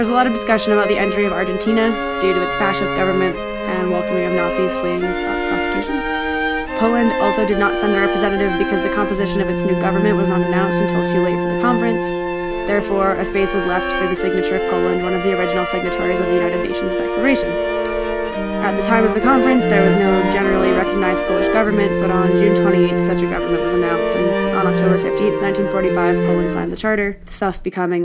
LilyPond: <<
  \new Staff \with { instrumentName = "violin" } { \time 4/4 \tempo 4 = 72 dis''2 f''2 | dis''2 f''4 g''4 | a''4 g''2 a''4~ | a''1 |
g''4 f''2. | d''2 dis''4 f''4~ | f''8 dis''8 d''4 c''2 | d''2 c''2 | }
  \new Staff \with { instrumentName = "violin" } { \time 4/4 c''2 cis''2 | c''2 ais'2 | c''4 d''4 c''2~ | c''1 |
cis''4 a'4 d''4 c''4 | ais'2. c''8 a'8 | ais'8 f'4 g'8 a'2 | ais'2. a'4 | }
  \new Staff \with { instrumentName = "viola" } { \time 4/4 gis'1~ | gis'2 f'4 dis'4~ | dis'4 f'4 e'4 f'4~ | f'1~ |
f'2 ais'4 f'4~ | f'2 dis'8 g'8 f'8 dis'8 | d'8 c'8 d'8 e'8 f'2~ | f'4 g'2 f'8 dis'8 | }
  \new Staff \with { instrumentName = "cello" } { \time 4/4 gis2 cis'4 cis4 | gis4 c'4 d'4 dis'4 | c'4 ais4 c'4 f4~ | f2. a4 |
ais8 c'8 d'8 c'8 ais4 a4 | ais4 a4 g4 a8 f8 | g8 a8 ais4 f2 | ais8 a8 g8 f8 dis4 f4 | }
>>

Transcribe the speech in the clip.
was a lot of discussion about the entry of Argentina due to its fascist government and welcoming of Nazis fleeing uh, prosecution. Poland also did not send a representative because the composition of its new government was not announced until too late for the conference. Therefore, a space was left for the signature of Poland, one of the original signatories of the United Nations Declaration. At the time of the conference, there was no generally recognized Polish government, but on June 28th, such a government was announced, and on October 15th, 1945, Poland signed the charter, thus becoming